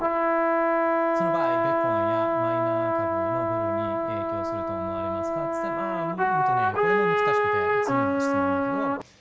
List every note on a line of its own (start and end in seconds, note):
0.00 6.17 E4
6.17 6.74 F#4
6.76 7.86 G#4
7.86 8.99 C#4